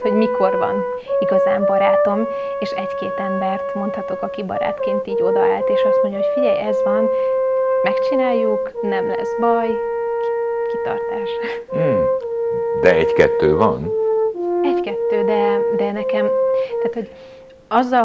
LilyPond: \new Staff \with { instrumentName = "horn" } { \time 4/4 \tempo 4 = 113 b'2 cis''4 d''4 | cis''1~ | cis''8 d''8 c''8 ais'4 c''4 d''8~ | d''8 c''2.~ c''8~ |
c''8 ais'2.~ ais'8~ | ais'2 c''4 ais'4~ | ais'2 a'4 f'4 | ais'2 c''4. ais'8 | }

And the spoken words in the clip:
hogy mikor van igazán barátom, és egy-két embert mondhatok, aki barátként így odaállt, és azt mondja, hogy figyelj, ez van, megcsináljuk, nem lesz baj, kitartás. Mm. De egy-kettő van? Egy-kettő, de, de nekem, tehát hogy azzal,